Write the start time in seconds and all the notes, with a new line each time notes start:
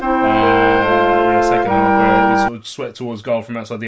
0.00 C4 E4 C5 G5
0.40 A#3
0.81 A3 F4 F5
1.65 G3 E4 A#4 G5